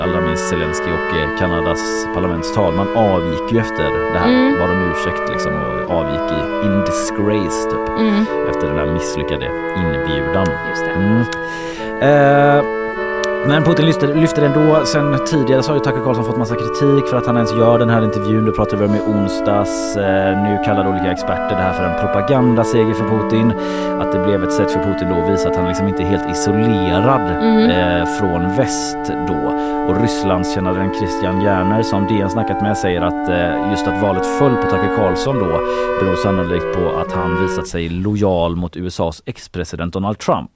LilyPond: <<
  \new Staff \with { instrumentName = "flute" } { \time 4/4 \tempo 4 = 51 cis''2 b'4 cis''4 | d''4 e''8 d''8 cis''4 b'4~ | b'2 cis''4 d''4 | e''8 d''8 cis''4 d''2 |
e''4 fis''4 e''8 d''8 cis''4 | d''4 e''4 fis''2~ | fis''2 a''4. g''8 | fis''2 d''4 cis''4 | }
  \new Staff \with { instrumentName = "oboe" } { \time 4/4 a'2 b'4 a'4~ | a'4 b'4 a'2 | gis'2 a'2 | b'4 a'2.~ |
a'2 b'4 a'4~ | a'1~ | a'1~ | a'8 b'8 cis''4 b'4. ais'8 | }
  \new Staff \with { instrumentName = "clarinet" } { \time 4/4 fis'4 e'2. | fis'4 e'2 fis'4 | e'2. fis'4 | e'2 fis'2 |
e'4 d'8 cis'8 b4 e'4 | d'4. cis'8 d'2~ | d'2 e'2 | d'4 cis'4 fis'4 g'8 fis'8 | }
  \new Staff \with { instrumentName = "bassoon" } { \time 4/4 fis8 gis8 a4 gis4 a4 | gis8 fis8 gis4 a4 d4 | e2 a4 gis8 fis8 | gis4 a4 d2 |
cis'4 d'4 gis4 a8 g8 | fis8 d8 a4 d2~ | d4 d'4 cis'2 | d'4 ais4 b4 e8 fis8 | }
>>